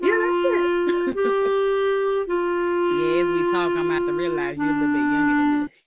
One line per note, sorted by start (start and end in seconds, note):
0.00 1.13 F4
1.14 2.26 G4
2.26 4.52 F4
4.55 5.67 D4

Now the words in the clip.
yeah, that's it. yeah, as we talk, I'm about to realize you're a little bit younger than us.